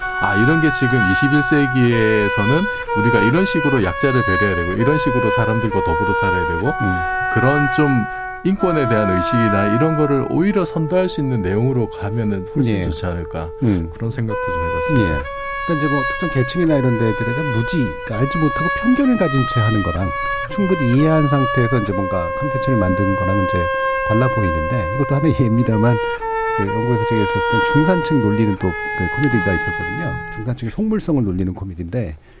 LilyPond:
\new Staff \with { instrumentName = "oboe" } { \time 4/4 \tempo 4 = 63 fis'2 b'4 ais'8 b'8 | cis''4 b'4 ais'4 fis'4~ | fis'4 e'2 a'4~ | a'2. b'4 |
cis''4. b'4. cis''4 | dis''4 cis''8 c''8 cis''4 c''4~ | c''2. ais'8 a'8 | ais'2 gis'2 | }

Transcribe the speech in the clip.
아 이런 게 지금 21세기에서는 우리가 이런 식으로 약자를 배려해야 되고 이런 식으로 사람들과 더불어 살아야 되고 음. 그런 좀 인권에 대한 의식이나 이런 거를 오히려 선도할 수 있는 내용으로 가면은 훨씬 예. 좋지 않을까 음. 그런 생각도 좀 해봤습니다. 예. 그러니까 이제 뭐 특정 계층이나 이런 데들에 대한 무지, 그러니까 알지 못하고 편견을 가진 채 하는 거랑 충분히 이해한 상태에서 이제 뭔가 컨텐츠를 만든 거랑은 이제 달라 보이는데 이것도 하나의 예입니다만 그 연구에서 제가 했었을 땐 중산층 놀리는 또 그 코미디가 있었거든요. 중산층의 속물성을 놀리는 코미디인데